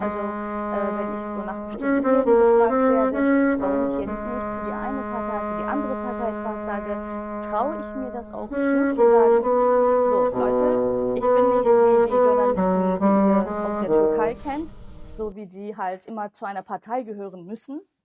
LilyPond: \new Staff \with { instrumentName = "bassoon" } { \time 4/4 \tempo 4 = 134 gis1 | cis'8 c'8 ais4 c'4 cis'4 | cis4 gis2.~ | gis1~ |
gis2. cis'4 | ais4 b2 b,4~ | b,4 b4 ais4 b4 | fis4 g4 gis4 dis4 | }